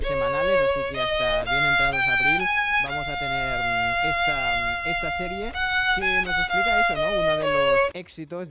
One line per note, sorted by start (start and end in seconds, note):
0.03 0.94 C#5
0.94 1.42 D#5
1.46 1.92 F5
1.92 2.39 G5
2.39 2.87 G#5
2.88 5.52 F5
5.53 6.01 F#5
6.01 6.25 G#5
6.25 6.49 F#5
6.49 6.95 F5
6.95 7.42 D#5
7.42 7.90 C#5